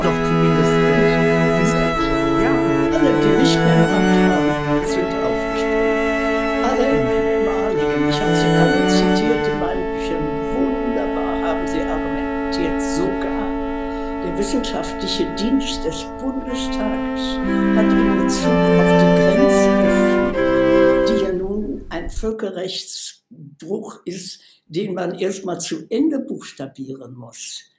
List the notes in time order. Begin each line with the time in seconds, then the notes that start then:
0.00 E3 B3 G#4 E5
1.96 C#3 E4 A4
2.91 D3 F#5
3.41 E3
3.86 F#3 D4
4.33 D3
4.84 A3 C#4 E5
7.75 D3 D4 F#5
8.24 E3
8.73 F#3
9.20 D3
9.66 A3 C#4 E5
16.46 C4
17.43 G3 E4
18.39 F3 A4 D5
19.35 G3 B3 G4
19.85 F4
20.32 C3 G3 E4 C5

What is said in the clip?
doch zumindest. Äh, die müssen, ja. Alle, die nicht mehr im Amt waren, sind aufgesprungen. Alle mhm. ehemaligen, ich habe sie alle zitiert in meinen Büchern, wunderbar haben sie argumentiert. Sogar der wissenschaftliche Dienst des Bundestages hat in Bezug auf die Grenzöffnung die ja nun ein Völkerrechtsbruch ist, den man erstmal zu Ende buchstabieren muss.